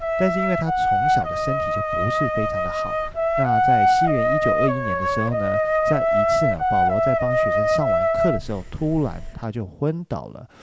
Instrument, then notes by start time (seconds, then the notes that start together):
flute
0.00 E5
0.65 F#5
1.23 D#5
3.14 E5
3.44 F#5
4.06 D#5
4.67 C#5
5.30 D#5
5.92 E5
6.58 F#5
6.89 E5
7.18 D#5
7.78 E5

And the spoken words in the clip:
但是因为他从小的身体就不是非常的好。那在西元一九二一年的时候呢，在一次呢，保罗在帮学生上完课的时候，突然他就昏倒了。